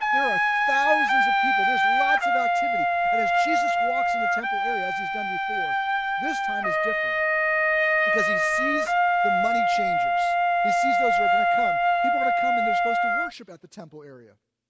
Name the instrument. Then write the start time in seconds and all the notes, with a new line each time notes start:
trumpet
0.00 G#5
1.08 G5
2.21 F5
4.42 G5
6.63 D#5
8.86 F5